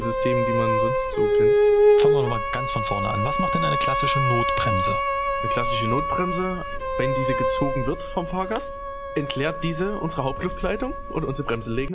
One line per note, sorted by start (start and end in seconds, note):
0.00 1.13 C5
1.13 2.26 G#4
2.26 6.79 C#5
6.79 7.92 C5
7.92 11.88 C#5